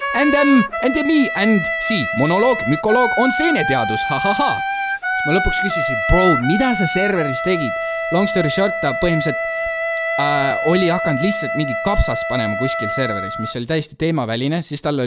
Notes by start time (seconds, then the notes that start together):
0.00 C#5
0.71 E5
2.87 F#5
3.56 G5
5.01 F#5
5.69 E5
6.42 F#5
7.14 E5